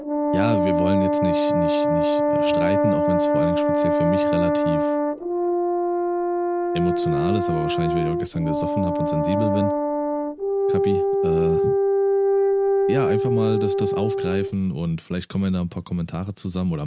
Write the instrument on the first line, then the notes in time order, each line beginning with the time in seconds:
horn
0.00 D4
5.20 F4
8.33 D4
10.38 G4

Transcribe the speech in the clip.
ja, wir wollen jetzt nicht, nicht, nicht streiten, auch wenn es vor allen Dingen speziell für mich relativ emotional ist, aber wahrscheinlich, weil ich auch gestern gesoffen habe und sensibel bin. Kapi. Äh, ja, einfach mal das, das aufgreifen und vielleicht kommen da ein paar Kommentare zusammen oder